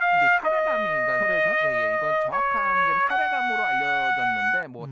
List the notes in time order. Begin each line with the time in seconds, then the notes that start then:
0.00 F5
0.43 D#5
2.31 C#5
3.09 F#5